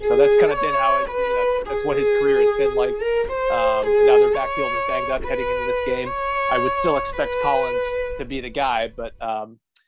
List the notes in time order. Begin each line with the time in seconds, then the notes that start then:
0.00 G#4
0.50 C#5
1.07 B4
1.65 G#4
3.01 A#4
3.28 C5
3.83 G#4
4.34 C#5
5.23 B4
6.05 C#5
7.12 B4